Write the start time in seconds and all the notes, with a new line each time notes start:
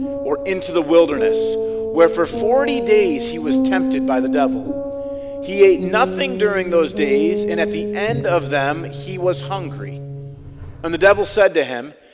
0.00 C#4
1.14 A3
2.32 A#3
3.45 C4
4.65 C#4
5.78 F#3
6.93 G#3
8.08 C#3